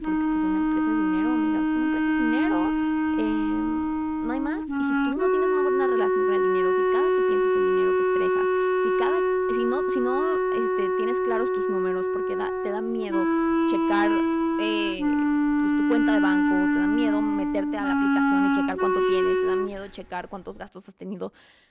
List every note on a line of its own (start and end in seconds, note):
0.00 4.67 D#4
4.67 5.14 C#4
5.15 13.08 F#4
13.08 14.96 E4
14.98 17.79 D4
17.79 18.73 C#4
18.75 19.68 F#4